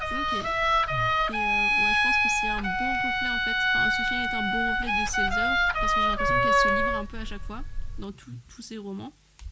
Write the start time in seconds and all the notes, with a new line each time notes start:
0.00 D#5
0.43 E5
0.87 D#5
1.32 G#5
2.63 F#5
4.86 G#5
5.13 F#5
5.30 F5
5.74 D#5
6.17 C#5